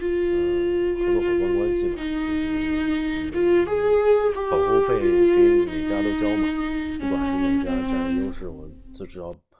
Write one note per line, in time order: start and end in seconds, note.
0.00 1.96 F4
1.96 3.29 D#4
3.34 3.66 F4
3.66 4.33 G#4
4.35 5.00 G4
5.00 5.66 F4
5.66 6.99 D#4
6.99 7.65 C#4
7.65 8.32 C4